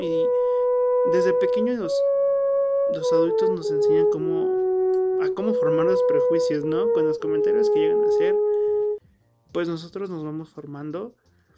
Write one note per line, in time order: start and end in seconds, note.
0.00 1.80 B4
1.80 3.00 C#5
3.00 3.26 B4
3.26 3.56 A4
3.60 4.16 G#4
4.16 5.36 F#4
5.39 6.59 B4
6.60 7.19 A#4
7.19 8.98 G#4